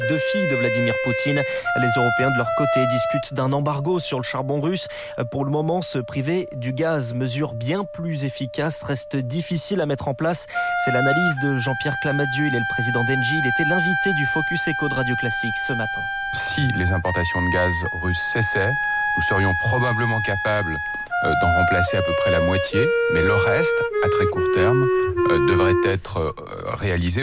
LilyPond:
\new Staff \with { instrumentName = "clarinet" } { \time 4/4 \tempo 4 = 74 c''2 f''4 e''4 | d''1~ | d''1~ | d''4 f''4 g''2~ |
g''1~ | g''4 ais''4 gis''2~ | gis''2 f''4 cis''4 | ais'4. gis'8 fis'4 f'4 | }